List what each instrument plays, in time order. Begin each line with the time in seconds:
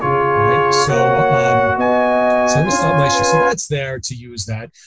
0.00 tuba C#3, trombone F4, horn G#4, trumpet C#5
0.86 tuba A#3, trombone F#4, horn C#5, trumpet F#5
1.77 tuba B3, horn D#5, trumpet G#5
2.66 tuba C#4, trombone F4, horn C#5
3.11 horn B4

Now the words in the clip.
All right. So, um, so I'm going to stop my share. So that's there to use that.